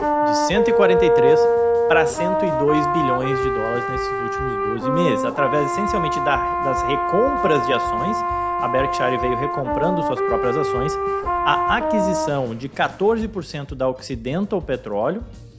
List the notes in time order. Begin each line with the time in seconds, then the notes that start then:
0.00 D4
0.53 A#3
2.14 D#4
2.67 F4
3.22 G4
4.79 C4
5.37 F4
9.64 D4
10.16 G4
11.25 F4
11.78 D#4